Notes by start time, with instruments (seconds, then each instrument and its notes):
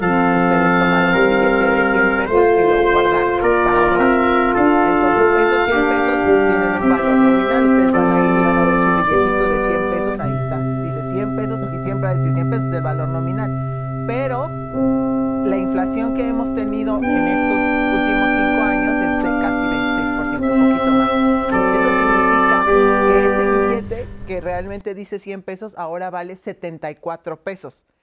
0.00 tuba F3, saxophone C4, trumpet A4, oboe F5
1.12 tuba G3, trumpet A#4
2.26 tuba A3, saxophone F4, trumpet C5, oboe C5
3.41 tuba A#3, trumpet A#4, oboe D5
3.98 tuba C4, oboe E5
4.53 tuba D4, trumpet A4, oboe F5
5.15 tuba A3
5.66 tuba A#3, saxophone D4, trumpet G4
6.26 tuba G3
6.80 saxophone C4, tuba C4, oboe E5
7.92 tuba F3, trumpet A4, oboe D5
9.05 tuba G3, saxophone B3, trumpet G4
10.18 tuba C3, saxophone C4, oboe E5
14.73 tuba C4
17.00 tuba B3, saxophone D4, oboe G5
19.24 oboe F5
20.38 tuba C4, saxophone C4, oboe E5
21.50 tuba F#3, trumpet A4, oboe D5
22.65 tuba G3, saxophone B3, trumpet G4